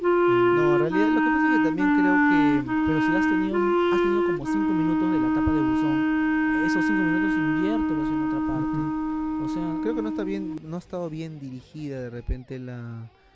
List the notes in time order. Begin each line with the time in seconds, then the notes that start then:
0.00 F4
0.87 D#4
1.75 D4
2.64 D#4
3.50 F4
4.40 D#4